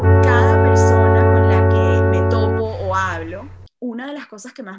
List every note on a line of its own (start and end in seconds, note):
0.00 2.65 F#2
0.00 2.65 A3
0.00 2.66 C#4
0.00 2.67 F#4